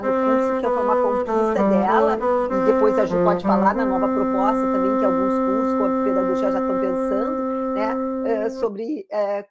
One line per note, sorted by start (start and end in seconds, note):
0.02 0.62 C4
0.62 1.24 B3
1.27 1.55 A3
1.55 1.86 G3
1.86 2.17 A3
2.19 2.49 B3
2.49 3.08 C4
3.08 3.39 F3
3.43 3.72 G3
3.72 8.67 C4